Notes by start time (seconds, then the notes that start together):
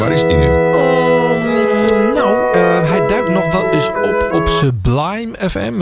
0.00 E3 B3 G#4 E5
1.43 G#3 G#4 B4
1.82 A3
2.16 B3 F#4 D#5
2.49 A3
2.86 G#3 E4 E5
3.22 E3
3.58 F#3 A4
3.93 G#3 B4
4.29 E3 G#4 C#5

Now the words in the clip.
Waar is hij nu? Um, nou, eh, hij duikt nog wel eens op op Sublime FM.